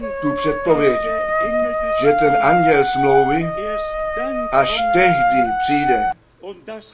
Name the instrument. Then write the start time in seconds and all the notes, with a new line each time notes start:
flute
0.00 C#5
0.68 D#5
2.04 F5
2.71 F#5
3.39 D#5
4.76 F5
5.44 F#5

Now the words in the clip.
tu předpověď, že ten anděl smlouvy až tehdy přijde.